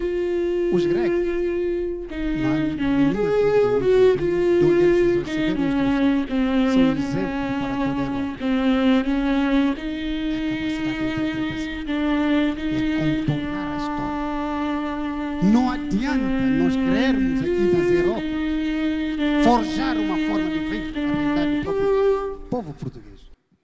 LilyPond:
\new Staff \with { instrumentName = "viola" } { \time 4/4 \tempo 4 = 86 f'2. dis'4 | cis'8 gis'4 fis'8 f'4. dis'8 | cis'4 c'4 cis'2 | c'4 cis'4 dis'2~ |
dis'4 d'4 dis'4 d'4~ | d'2. c'4~ | c'4 f'4 dis'4. d'8 | dis'2 d'4 g'4 | }